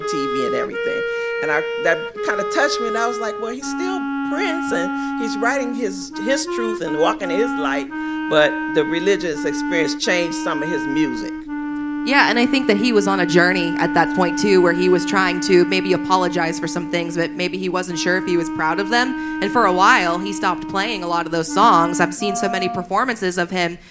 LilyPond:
\new Staff \with { instrumentName = "clarinet" } { \time 4/4 \tempo 4 = 84 gis'4 ais'2 gis'4~ | gis'4 cis'2.~ | cis'8 dis'8 f'8 dis'8 cis'4 dis'4~ | dis'4 d'4 dis'2 |
d'1~ | d'1~ | d'4 dis'2.~ | dis'2 d'4 ais4 | }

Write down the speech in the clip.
TV and everything. And I, that kind of touched me, and I was like, well, he's still Prince, and he's writing his, his truth and walking in his light, but the religious experience changed some of his music. Yeah, and I think that he was on a journey at that point too, where he was trying to maybe apologize for some things, but maybe he wasn't sure if he was proud of them. And for a while, he stopped playing a lot of those songs. I've seen so many performances of him